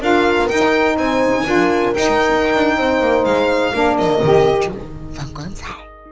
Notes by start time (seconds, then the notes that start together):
0.00 D4 F4 A#4 F5
0.48 D#4 G5
0.96 C4 C5 G#5
1.45 D4 F4 A#4
1.94 D#4 G5
2.55 D4
2.77 C4 C5
3.00 A#3
3.24 G#3 F5
3.73 A#3 D4 A#4
3.97 D#5
4.23 D#3 G4